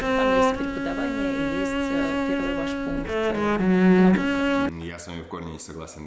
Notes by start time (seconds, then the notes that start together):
0.00 C4
0.54 C#4
3.07 A3
3.34 G#3
3.59 F#3
4.16 C#4